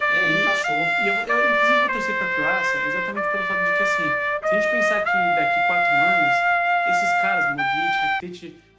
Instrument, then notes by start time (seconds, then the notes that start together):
trumpet
0.00 D5
0.63 F5
1.28 D5
1.88 C5
3.16 D5
4.42 D#5
5.05 F5
7.57 G5